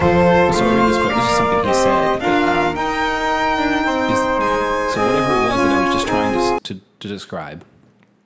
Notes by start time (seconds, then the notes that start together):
0.00 F3 F4 A4 C5
0.52 A3 C5 F5
1.08 A#3 A#4 D5
1.63 C4 G4 C5 D#5
2.19 D4 F4 A#4 F5
2.73 D#4 G5
3.57 D4
3.84 C4 C5
4.38 G#3 G#5
4.94 C4 G#4 D#5
5.24 F#4
5.49 C#4 F4 C#5
6.03 C4 D#4 G#4
6.31 F4